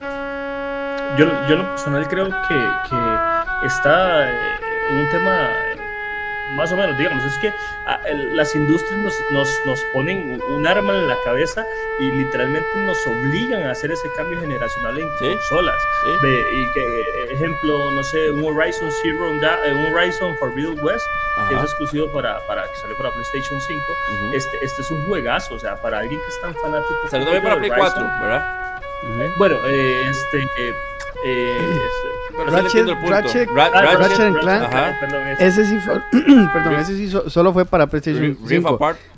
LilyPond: \new Staff \with { instrumentName = "oboe" } { \time 4/4 \tempo 4 = 52 cis'2 fis'8 e'8 fis'8 gis'8 | a'4 gis'2 a'4~ | a'4 b'4 a'2 | b'8 cis''8 d''2 cis''4 |
a'2 d''4 cis''4~ | cis''2~ cis''8 b'8 ais'8 gis'8 | fis'4 cis''2 b'4 | ais'8 gis'8 ais'4 gis'4. g'8 | }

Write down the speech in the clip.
Yo, yo lo personal creo que, que está eh, en un tema eh, más o menos, digamos, es que ah, las industrias nos, nos, nos, ponen un arma en la cabeza y literalmente nos obligan a hacer ese cambio generacional en consolas. y que, ejemplo, no sé, un Horizon Zero, eh, un Horizon Forbidden West, que es exclusivo para, para que sale para PlayStation 5. este, este es un juegazo, o sea, para alguien que es tan fanático. Salió también para Play 4, ¿verdad? Bueno, eh, este eh, Ratchet, Ratchet, Clank, ese sí fue, perdón, ese sí solo fue para PlayStation 5.